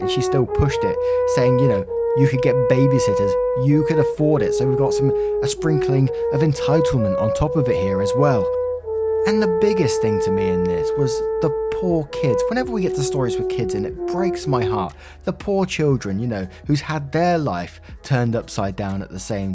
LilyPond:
\new Staff \with { instrumentName = "horn" } { \time 4/4 \tempo 4 = 129 fis'4 gis'8 ais'8 b'2 | ais'4 b'2. | ais'4 gis'2. | fis'4 ais'4 b'4 cis''4 |
b'2. a'4~ | a'1~ | a'2 b'4 fis'4~ | fis'2 f'4 fis'4 | }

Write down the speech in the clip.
And she still pushed it, saying, you know, you could get babysitters, you could afford it. So we've got some a sprinkling of entitlement on top of it here as well. And the biggest thing to me in this was the poor kids. Whenever we get to stories with kids in, it breaks my heart. The poor children, you know, who's had their life turned upside down at the same